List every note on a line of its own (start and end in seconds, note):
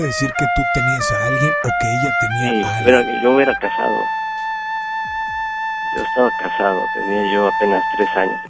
0.00 0.33 D#5
0.34 0.99 F5
0.99 1.64 D5
1.67 2.29 F5
2.29 3.60 G5
3.61 8.47 A5